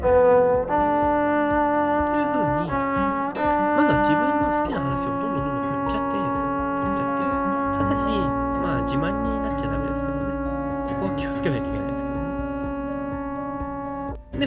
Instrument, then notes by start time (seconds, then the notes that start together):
trombone
0.02 B3
0.68 D4
2.68 C#4
3.36 D4
4.73 C#4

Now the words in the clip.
というふうにまずは自分の好きな話をどんどんどんどん振っちゃっていいですよ。振っちゃっていい。ただし、まあ自慢になっちゃダメですけどね。ここは気をつけないといけないですけどね。